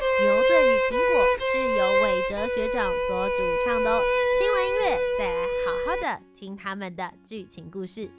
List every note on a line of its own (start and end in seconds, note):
0.00 0.90 C5
0.90 1.37 B4
1.39 2.32 C5
2.36 6.03 B4